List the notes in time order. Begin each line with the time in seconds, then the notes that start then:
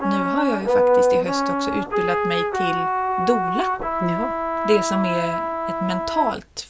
0.00 C#4
0.65 B3
1.25 C#4
1.91 G#4
2.52 F#4
3.82 E4